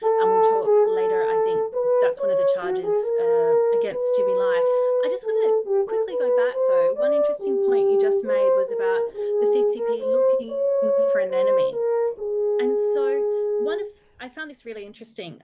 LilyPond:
\new Staff \with { instrumentName = "horn" } { \time 4/4 \tempo 4 = 138 a'4. gis'8 a'2 | b'4 cis''4 fis'8 gis'8 ais'4~ | ais'4 b'2. | a'4 g'8 a'8 b'4 c''4 |
d''4 g'2 c''4 | ais'4 gis'4. ais'8 c''4 | cis''2 c''4 ais'4 | gis'1 | }